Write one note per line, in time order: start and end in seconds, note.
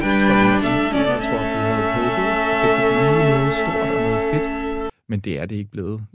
0.00 0.61 G3
0.00 0.91 D4
0.00 0.61 B4
0.00 0.59 G5
0.61 4.90 A3
0.61 4.90 A4
0.61 0.92 E5
0.91 1.06 C#4
0.91 1.20 D5
1.06 1.18 B3
1.18 4.89 C#4
1.18 4.90 E5